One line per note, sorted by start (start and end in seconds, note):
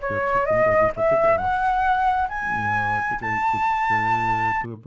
0.00 0.45 C#5
0.45 0.91 D#5
0.96 1.37 E5
1.37 2.28 F#5
2.28 3.19 G#5
3.20 4.65 A5